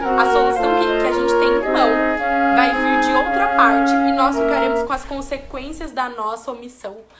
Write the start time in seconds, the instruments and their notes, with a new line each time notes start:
0.00 bassoon C4, clarinet F#4, oboe A#4, flute F#5
0.29 bassoon A#3
0.54 bassoon A3, clarinet F4, oboe C5, flute F5
0.85 flute D#5
1.09 bassoon A#3, oboe A#4, flute C#5
1.60 bassoon C4, clarinet D#4, oboe G#4, flute D#5
2.17 clarinet C#4, bassoon C#4, flute F5
2.70 bassoon C4, clarinet D#4, flute G#5
3.24 clarinet C#4, bassoon C#4, flute F5
4.33 bassoon A#3, oboe A#4, flute E5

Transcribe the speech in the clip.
a solução que, que a gente tem em mão vai vir de outra parte e nós ficaremos com as consequências da nossa omissão.